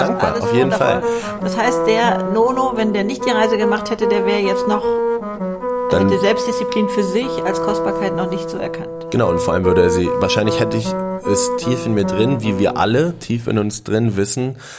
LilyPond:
\new Staff \with { instrumentName = "bassoon" } { \time 4/4 \tempo 4 = 150 fis8 gis8 ais8 fis8 b8 ais8 gis8 fis8 | e4 fis4 b,2 | b4 ais8 gis8 ais4 b4 | ais4 gis8 fis8 b2~ |
b2 e2~ | e2. b4 | ais4 b4 e4 fis4 | b4 e4 fis4 b,4 | }